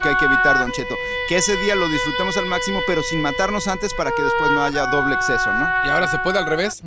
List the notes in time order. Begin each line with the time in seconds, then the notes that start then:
0.00 F#4
0.65 B4
4.03 A#4
4.73 F#4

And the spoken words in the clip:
que hay que evitar, Don Cheto. Que ese día lo disfrutemos al máximo, pero sin matarnos antes para que después no haya doble exceso, ¿no? Y ahora se puede al revés,